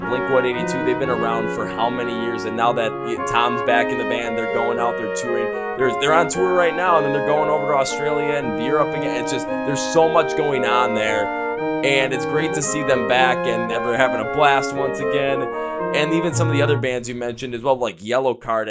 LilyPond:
<<
  \new Staff \with { instrumentName = "trumpet" } { \time 4/4 \tempo 4 = 114 ais'4 b'4 cis''8 b'8 ais'4~ | ais'4 gis'4 cis''4 dis''4 | f''4 dis''2 f''4 | g''4 gis''4 f''2 |
g''2 gis''4 g''4 | f''2 g''8 f''8 g''4 | dis''4 gis''4 g''4 f''4 | dis''4 cis''4 c''4 ais'4 | }
  \new Staff \with { instrumentName = "horn" } { \time 4/4 fis'2 gis'4 fis'4~ | fis'4. f'8 gis'2 | cis''2 c''8 ais'8 gis'4 | ais'4 c''2 ais'4~ |
ais'2 c''4 g'4 | c''4 ais'4. gis'8 ais'4 | gis'8 ais'8 c''4 cis''8 dis''8 gis'4 | ais'8 c''8 f'8 ais'4 a'8 f'4 | }
  \new Staff \with { instrumentName = "trombone" } { \time 4/4 cis'4 dis'4 cis'2~ | cis'2 f'4 dis'4 | ais'2 gis'8 fis'8 f'8 dis'8 | cis'4 dis'2 d'4 |
dis'1~ | dis'4 d'4 dis'4 cis'4 | c'4 f'4. dis'8 cis'4~ | cis'8 c'8 cis'8 dis'4. cis'4 | }
  \new Staff \with { instrumentName = "tuba" } { \time 4/4 fis4 f8 dis8 f4 fis4~ | fis4 cis4 cis'4 c'4 | ais8 gis8 fis4 gis4 cis'8 c'8 | ais4 gis2 ais4 |
dis4 d'4 c'4 ais4 | gis4 ais4 dis4. f16 g16 | gis8 g8 f4 ais8 c'8 cis'4 | g8 a8 ais4 f4 ais,4 | }
>>